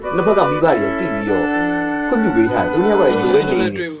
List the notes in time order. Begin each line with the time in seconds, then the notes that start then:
0.00 B3 F#4 B4 D5
0.60 C#4 E4 A4 E5
1.24 D4 F#5
2.14 C#4
2.45 B3 B4
2.78 A3
3.07 G3
3.39 F#3